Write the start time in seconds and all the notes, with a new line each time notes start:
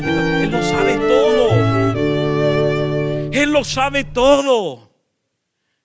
0.00 E3 C#4 A#4 G5
0.50 F3 D4 A4 F5
0.77 G3
0.96 A3 E5
1.23 B3 D5
1.46 A2 C#4 E5
1.70 G4
1.91 D3 A3 F#4 D5